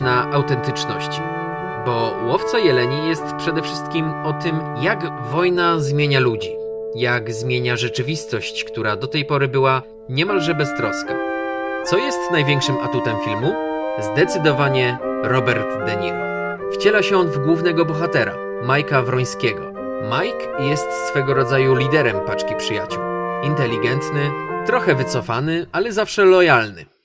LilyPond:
<<
  \new Staff \with { instrumentName = "trumpet" } { \time 4/4 \tempo 4 = 76 d''2. cis''4 | d''2. e''4~ | e''1~ | e''4 f''4 g''4 a''4 |
ais''4 g''2 dis''4 | f''4 d''2.~ | d''4 dis''4 f''4 d''4 | dis''4 d''4 c''2 | }
  \new Staff \with { instrumentName = "horn" } { \time 4/4 a'1~ | a'2. cis''4~ | cis''1~ | cis''4 d''4 c''2 |
d''4 ais'8 c''8 d''4 c''4~ | c''8 d''8 b'2.~ | b'4 c''2 ais'4~ | ais'8 a'8 ais'2 a'4 | }
  \new Staff \with { instrumentName = "trombone" } { \time 4/4 fis'2. e'4 | fis'2. a'4~ | a'1~ | a'2 g'4 f'4~ |
f'4 dis'4 d'4 g'4 | gis'4 g'2.~ | g'2 f'2 | dis'4 f'4 g'4 f'8 dis'8 | }
  \new Staff \with { instrumentName = "tuba" } { \time 4/4 d4. e8 fis8 g8 a4 | d2. a4~ | a1~ | a4 d'4 e'4 f'4 |
d'4 dis'4 b4 c'4 | f4 g2.~ | g4 c'8 ais8 a4 ais8 a8 | g4 f4 dis4 f4 | }
>>